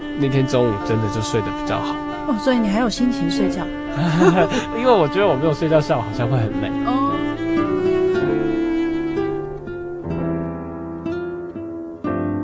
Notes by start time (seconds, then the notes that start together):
0.00 D4
2.96 C#4
3.56 D4
6.50 C#4
7.11 D4
7.36 E4
7.66 F#4
8.27 E4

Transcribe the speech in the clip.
那天中午真的就睡得比较好。哦，所以你还有心情睡觉？因为我觉得我没有睡觉，下午好像会很累。哦。